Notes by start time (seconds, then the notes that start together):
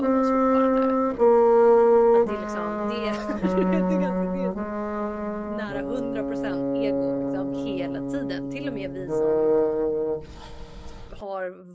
0.00 C4
1.18 A#3
2.25 G#3
3.41 F#3
4.54 G#3
5.67 C#3
9.06 D#3